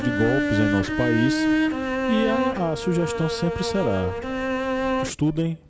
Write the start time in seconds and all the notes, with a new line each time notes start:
0.00 D4
0.86 D#4
1.71 C4
2.55 A#3
4.22 C4